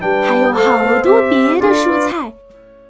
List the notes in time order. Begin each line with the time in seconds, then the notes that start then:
0.00 G3 D4 B4 G5
0.52 A3 A4 C5 F5
0.80 B3
1.04 C4 G4 E5
1.60 D4 F4 A4 D5
1.86 B4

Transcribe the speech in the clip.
还有好多别的蔬菜。